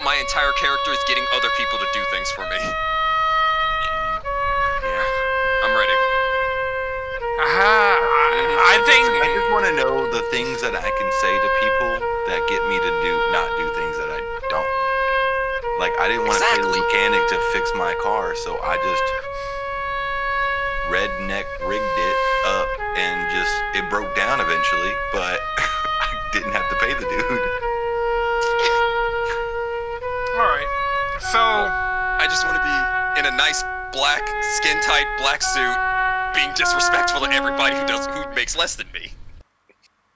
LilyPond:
\new Staff \with { instrumentName = "oboe" } { \time 4/4 \tempo 4 = 50 cis''2 dis''4. cis''8 | c''2 ais'2~ | ais'4 c''4 ais'2 | c''4 ais'2~ ais'8 c''8 |
cis''2 c''4 gis'4 | cis''4 dis''4 cis''8 b'8 ais'4~ | ais'4 b'8 cis''8 fis'2~ | fis'8 gis'4 fis'4 f'8 cis'4 | }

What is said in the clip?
My entire character is getting other people to do things for me. Can you? Yeah. I'm ready. Ah, Mhm. I, I think I just want to know the things that I can say to people that get me to do not do things that I don't want to do. Like I didn't want to pay the mechanic to fix my car, so I just redneck rigged it up and just it broke down eventually, but I didn't have to pay the dude. All right. So I just want to be in a nice black, skin tight black suit, being disrespectful to everybody who does who makes less than me.